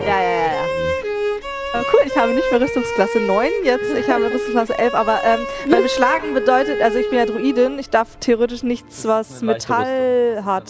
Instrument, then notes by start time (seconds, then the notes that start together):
violin
0.00 A#4
0.50 C5
1.02 G#4
1.41 C#5
2.07 C5
2.58 A#4
3.63 G#4
4.67 C#5
5.68 C5
6.20 G#4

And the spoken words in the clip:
Ja, ja, ja, ja. Ähm, Äh, cool, ich habe nicht mehr Rüstungsklasse 9 jetzt, ich habe Rüstungsklasse 11, aber ähm, weil beschlagen bedeutet, also ich bin ja Druidin, ich darf theoretisch nichts, was Metall hat.